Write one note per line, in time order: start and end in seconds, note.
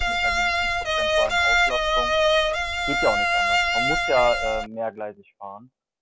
0.00 0.85 F5
0.85 1.27 D#5
1.30 1.70 F5
1.70 2.53 D#5
2.53 4.66 F5